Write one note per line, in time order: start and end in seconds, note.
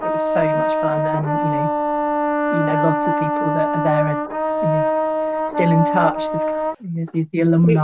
0.00 1.22 D#4
1.23 4.29 D4
4.31 5.52 D#4
5.52 6.13 D4
6.13 6.75 D#4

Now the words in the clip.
It was so much fun, and you know, you know, lots of people that are there are you know still in touch. You know, the, the, alumni.